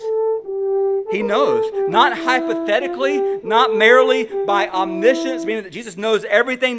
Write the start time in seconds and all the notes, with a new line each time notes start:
0.00 A4
0.44 G4
1.06 A4
1.20 A#4
1.29 A4
1.72 G4
1.91 F4
2.12 E4
2.79 F4
2.97 G4
3.43 A4
4.29 G4
4.48 F4
4.73 E4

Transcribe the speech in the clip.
He knows. Not hypothetically, not merely by omniscience, meaning that Jesus knows everything.